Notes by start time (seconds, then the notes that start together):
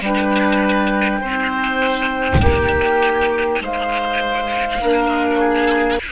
0.00 G3 D4 B4 G5
1.20 C4 D#4 C5
2.41 A#3 G4
3.60 G#3 C5 F5
4.81 A#3 D4 A#4
5.39 G#4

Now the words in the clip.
Hier ist gute Laune. Und das sind